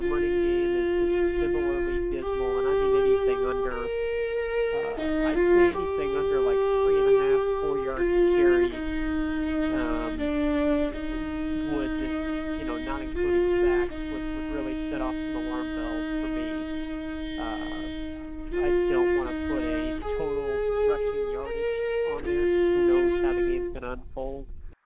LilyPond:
\new Staff \with { instrumentName = "viola" } { \time 4/4 \tempo 4 = 81 f'2. g'4~ | g'4 ais'4.~ ais'16 dis'8 f'8 g'16~ | g'2~ g'8. f'4 dis'16~ | dis'4.~ dis'16 d'4 dis'4~ dis'16~ |
dis'4.~ dis'16 f'4 dis'4~ dis'16~ | dis'1~ | dis'4 f'4 dis'4 gis'4~ | gis'4 ais'4 f'2 | }